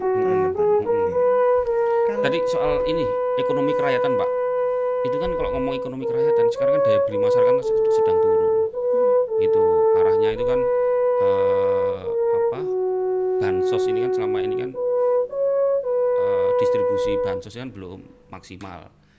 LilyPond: \new Staff \with { instrumentName = "horn" } { \time 4/4 \tempo 4 = 110 fis'4 gis'8 ais'8 b'4 ais'4 | b'1~ | b'2. ais'4 | cis''4 b'4 a'2 |
b'4 a'2 b'4~ | b'2 ais'4 fis'4~ | fis'2. b'4 | cis''4 b'2. | }